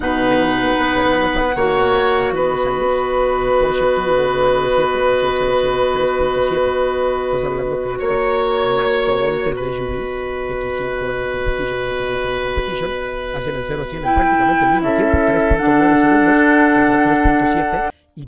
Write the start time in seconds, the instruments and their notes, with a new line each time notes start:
0.00 bassoon B2, clarinet D#4, oboe B4, flute F#5
0.78 bassoon B3
1.55 bassoon A#3, clarinet F#4, oboe C#5
2.33 bassoon B3, oboe B4, flute D#5
7.98 bassoon A#3, oboe C#5, flute C#5
9.54 bassoon B3, oboe B4, flute D#5
14.02 clarinet E4, flute G5
14.80 bassoon C#4, oboe A4, flute E5
15.57 clarinet D4, bassoon D4, flute F#5